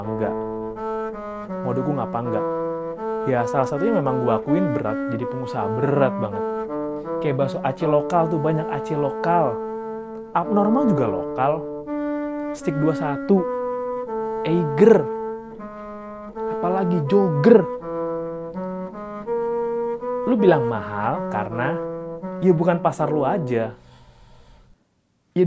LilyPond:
\new Staff \with { instrumentName = "bassoon" } { \time 4/4 \tempo 4 = 81 a,4 a8 gis8 fis4 e4 | a8 b8 cis'8 a8 d'8 cis'8 b8 a8 | g8 a8 d8 e8 fis8 d8 a4~ | a2 d2 |
d'4 cis'4 b4 a4~ | a4 gis4 a4 b4 | e4 fis8 gis8 ais4 b8 ais8 | gis8 fis8 e4 fis4 b,4 | }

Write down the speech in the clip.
enggak? Mau dukung apa enggak? ya salah satunya memang gue akuin berat jadi pengusaha berat banget kayak bakso aci lokal tuh banyak aci lokal. Abnormal juga lokal. Stick 21 Eiger. Apalagi jogger lu bilang mahal karena ya bukan pasar lu aja. Ya